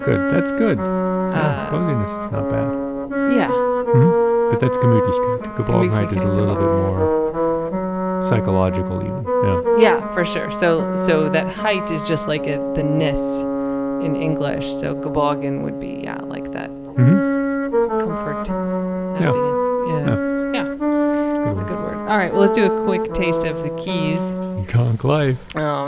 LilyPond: \new Staff \with { instrumentName = "bassoon" } { \time 4/4 \tempo 4 = 78 cis'4 fis4 gis4 cis4 | cis'8 b8 ais4 b4 gis4 | fis8 e8 dis8 e8 fis2 | b8 ais8 gis4 fis4 gis4 |
cis1~ | cis2 cis'4 ais16 a16 gis8 | fis4 b4 cis'4 d'4 | gis4 a4 e4 fis4 | }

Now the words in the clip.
good. That's good. Yeah, Uh, coziness is not bad. Yeah. hmm But that's Gemütlichkeit. Geborgenheit is a Gemütlichkeit, so little bit more psychological, even. Yeah. Yeah, for sure. So so that height is just like a the ness in English. So geborgen would be yeah, like that hmm comfort. Happiness. Yeah. Yeah. Yeah. Good It's a good word. All right. Well, let's do a quick taste of the keys. Conch life. Oh,